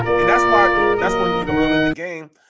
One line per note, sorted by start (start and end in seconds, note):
0.00 0.74 A#3
0.00 0.98 F4
0.00 1.92 A#4
0.00 0.97 D5
0.74 0.98 G#3
0.97 1.21 F#3
0.97 1.46 A#3
0.97 1.45 D#5
1.21 1.45 F3
1.46 1.94 D#3
1.46 1.94 D#4
1.46 1.94 F#5